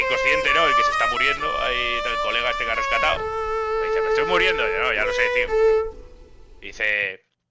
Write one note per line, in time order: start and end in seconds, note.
0.00 0.45 C5
0.46 0.91 D5
0.91 1.14 D#5
1.15 1.38 E5
1.39 2.74 D5
2.74 3.15 C#5
3.15 4.97 A4
5.01 5.46 B4
5.47 5.93 A4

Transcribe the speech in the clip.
inconsciente, ¿no? El que se está muriendo, ahí está el colega este que ha rescatado. Pues dice, me estoy muriendo. Y yo, no, ya lo sé, tío. Pero... dice,